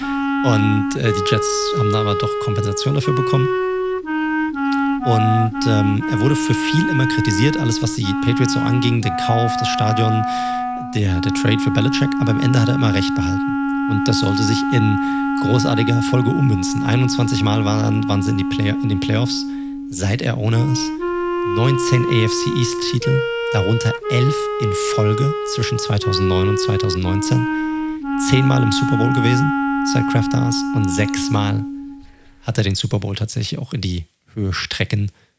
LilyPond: \new Staff \with { instrumentName = "clarinet" } { \time 4/4 \tempo 4 = 60 cis'4 gis'2 fis'4 | dis'8 cis'8 b8 cis'8 dis'2 | cis'4 b2 cis'4~ | cis'1~ |
cis'1~ | cis'8 dis'8 f'2 ais'4 | gis'2 fis'4 dis'4 | cis'1 | }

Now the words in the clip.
Und äh, die Jets haben da aber doch Kompensation dafür bekommen. Und ähm, er wurde für viel immer kritisiert, alles, was die Patriots so anging, den Kauf, das Stadion, der, der Trade für Belichick. Aber am Ende hat er immer recht behalten. Und das sollte sich in großartiger Folge ummünzen. 21 Mal waren, waren sie in, die Play in den Playoffs, seit er Owner ist. 19 AFC East-Titel, darunter 11 in Folge zwischen 2009 und 2019. Zehnmal im Super Bowl gewesen, seit Kraft da ist, und sechsmal hat er den Super Bowl tatsächlich auch in die Höhe strecken